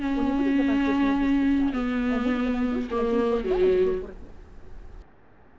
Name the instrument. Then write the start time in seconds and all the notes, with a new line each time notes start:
viola
0.00 C#4
1.72 B3
2.90 A#3
3.44 F#3